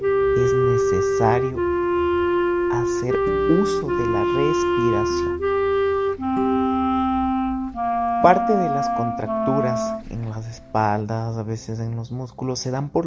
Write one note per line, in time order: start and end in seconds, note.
0.00 1.54 G4
1.54 3.06 F4
3.06 3.83 G4
3.85 5.38 F4
5.38 6.15 G4
6.17 7.71 C4
7.73 9.24 A#3
9.24 10.01 A3